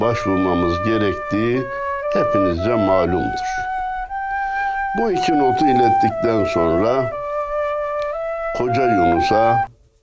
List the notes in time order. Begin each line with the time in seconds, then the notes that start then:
0.00 D5
1.53 C#5
2.02 D5
2.56 E5
3.06 F#5
4.08 G5
5.10 F#5
5.59 G5
6.09 E5
7.11 D5
8.12 E5
8.66 F5
9.15 G5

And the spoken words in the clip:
başvurmamız gerektiği hepinizce malumdur. Bu iki notu ilettikten sonra Koca Yunus'a,